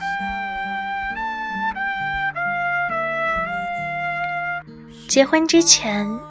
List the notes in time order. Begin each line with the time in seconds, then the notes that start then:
0.00 G5
1.15 A5
1.74 G5
2.34 F5
2.90 E5
3.46 F5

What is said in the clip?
结婚之前